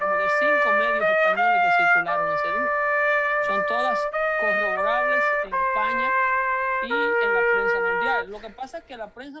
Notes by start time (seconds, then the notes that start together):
0.00 D5
1.00 D#5
1.36 F5
2.07 D5
4.12 D#5
4.76 D5
5.51 C5
6.89 A#4